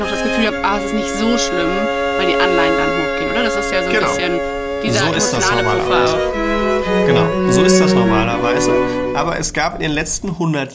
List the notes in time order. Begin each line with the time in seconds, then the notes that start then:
0.00 C4 G#4 D#5 G#5
0.47 C#4 C#5 F5
5.09 B3
5.34 A#3 F#4 F#5
5.84 B3 B4 D#5
6.09 A#3
6.32 G#3 E4 E5
6.58 F#4
6.83 F#3 G#4 D#5
7.07 E3 C#5
7.32 F#3 F#4
7.78 A#4
8.04 E4
8.28 B2 D4 F#4 B4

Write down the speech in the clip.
noch das Gefühl habe, ah, es ist nicht so schlimm, weil die Anleihen dann hochgehen, oder? Das ist ja so ein genau. bisschen dieser so emotionale Puffer auch. Genau, so ist das normalerweise. Aber es gab in den letzten 100